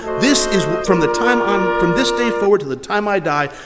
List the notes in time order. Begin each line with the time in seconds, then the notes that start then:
0.00 A3 F#4 C5 D#5
0.84 A#3 F4 A#4 D5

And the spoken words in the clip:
this is from the time I'm, from this day forward to the time I die,